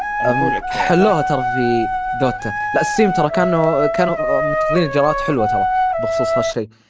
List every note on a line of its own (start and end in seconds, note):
0.00 0.59 G#5
0.61 2.39 F#5
2.39 2.96 G#5
2.96 3.26 F#5
3.28 4.17 E5
4.17 4.74 D#5
4.74 5.34 C#5
5.36 5.93 F#5
5.93 6.52 E5